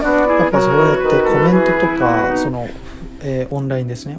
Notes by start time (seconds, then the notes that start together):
0.00 B3 D4 F#4 D5
0.25 E4 G#4
0.51 F#3 F#4 A#4 C#5
0.75 E3
0.98 D#3 B4
1.23 A4
1.51 E3 G#4
1.77 E4
1.99 B2 F#4
2.25 D#4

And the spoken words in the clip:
やっぱそうやってコメントとかその、えー、オンラインですね。